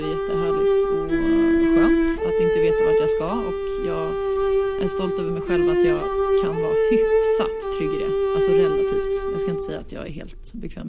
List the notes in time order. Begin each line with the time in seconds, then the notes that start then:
0.00 G4
1.09 E4
2.17 A4
3.29 G4
5.46 F4
6.00 G4
6.52 A4
7.61 G4